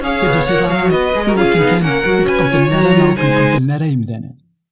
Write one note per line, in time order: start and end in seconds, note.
0.00 0.22 C#4
0.00 0.47 G#4
0.00 0.91 C#5
0.00 0.45 F5
0.26 0.49 B3
0.45 0.68 A#3
0.45 0.68 A#4
0.45 0.68 F#5
0.68 0.90 F#3
0.68 1.13 F#4
0.68 0.90 F5
0.90 1.14 B3
0.90 1.25 B4
0.90 1.34 D#5
1.14 1.35 G#3
1.14 1.26 G#4
1.25 1.36 F#4
1.25 1.36 A#4
1.35 1.57 C#4
1.35 1.58 F4
1.35 1.81 G#4
1.35 1.81 F5
1.57 1.80 B3
1.57 1.80 D#4
1.80 2.03 A#3
1.80 2.03 C#4
1.80 2.27 A#4
1.80 2.26 F#5
2.04 2.23 F#3
2.04 2.49 F#4
2.23 2.68 C#4
2.23 2.49 B4
2.23 2.70 G#5
2.49 2.71 F4
2.49 3.17 C#5
2.70 3.16 F#3
2.70 2.93 F#4
2.70 3.14 A#5
2.93 3.15 F4
3.15 3.58 G#3
3.15 3.58 D#4
3.15 3.58 C5
3.15 3.58 G#5